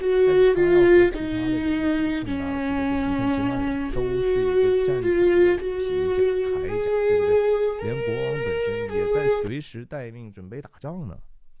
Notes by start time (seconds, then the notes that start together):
0.00 F#4
0.55 F4
1.14 D#4
2.25 C#4
3.93 F#4
5.03 F4
5.59 F#4
6.68 G#4
7.79 A#4
8.89 G#4